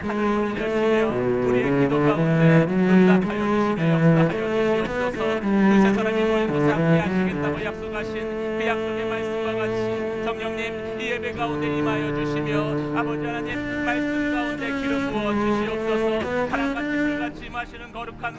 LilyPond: \new Staff \with { instrumentName = "cello" } { \time 4/4 \tempo 4 = 111 gis4 a4 b,4 cis8 d8 | e4 fis4 gis4 e4 | a4 b8 a8 g4 a4 | d8 e8 fis8 d8 a2~ |
a1~ | a4 d2.~ | d4 d'2 cis'4 | gis4 a4 b8 cis'8 d'4 | }